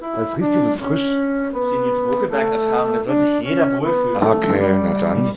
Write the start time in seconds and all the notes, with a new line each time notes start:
0.00 E4
0.39 D4
0.79 C#4
1.52 B3
2.30 A3
3.06 D4
3.43 C#4
3.83 B3
4.19 A3
4.58 G3